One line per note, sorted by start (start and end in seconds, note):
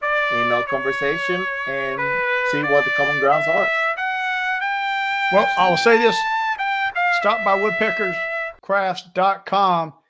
0.01 0.66 D5
0.66 1.97 C#5
1.97 2.62 B4
2.62 3.28 D5
3.30 3.96 E5
3.97 4.60 F#5
4.60 5.90 G5
5.90 6.56 A5
6.58 6.91 G5
6.95 7.20 F5
7.20 8.52 E5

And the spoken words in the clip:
you know conversation and see what the common grounds are. Well, I'll say this: stop by woodpeckerscrafts.com